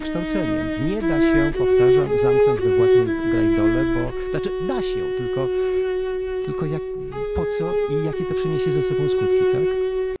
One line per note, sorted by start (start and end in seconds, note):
0.00 0.99 D#4
1.00 1.51 E4
1.53 2.04 F#4
2.06 2.57 G#4
2.58 3.05 F#4
3.05 4.07 E4
4.08 7.12 F#4
7.12 8.13 G#4
8.13 10.16 F#4